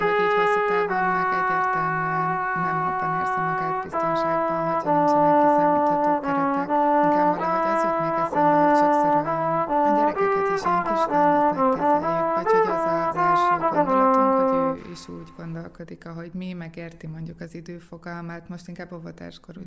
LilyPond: \new Staff \with { instrumentName = "trombone" } { \time 4/4 \tempo 4 = 130 gis'2 fis'2~ | fis'1~ | fis'8 e'2 d'4.~ | d'4. cis'4 d'4. |
e'2 d'2 | e'4 d'4 g'4 f'8 e'8 | d'4 c'8 d'8 e'4 a'8 e'8~ | e'8 f'4 e'16 d'16 c'2 | }